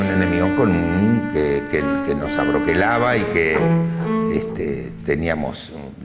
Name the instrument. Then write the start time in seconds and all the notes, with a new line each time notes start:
double bass
0.00 D4
1.77 C#4
2.24 D4
3.10 G#3
3.58 E3
4.05 A3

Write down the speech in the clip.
un enemigo en común que, que- que nos abroquelaba y que este, teníamos